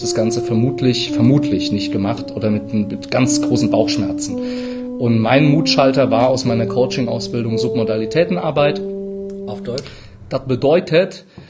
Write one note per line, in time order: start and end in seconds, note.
0.00 1.06 F4
1.06 2.13 D4
2.16 3.21 C#4
3.21 4.28 D4
4.28 5.32 B3
5.32 6.39 C4
6.43 7.47 G3
7.47 8.54 A3
8.59 9.66 G3